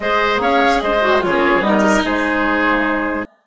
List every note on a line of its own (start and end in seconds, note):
0.00 0.40 G#3
0.00 1.01 G#4
0.00 0.41 C5
0.00 0.40 D#5
0.40 0.81 C#4
0.40 0.82 C#5
0.40 0.81 F5
0.81 1.22 G#3
0.81 1.24 C5
0.81 1.21 D#5
1.01 1.21 F#4
1.21 1.61 C#3
1.21 1.61 F4
1.21 1.67 G#4
1.21 1.62 C#5
1.61 2.01 G3
1.61 3.25 D#4
1.61 2.03 D#5
1.68 2.04 A#4
2.04 3.25 G#3
2.04 3.25 G#4
2.04 3.25 C5